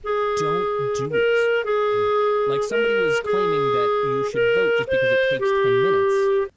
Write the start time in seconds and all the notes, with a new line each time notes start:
0.03 G#4
1.10 A#4
1.64 G#4
2.69 A#4
3.24 G#4
4.32 A#4
4.87 C5
5.39 G4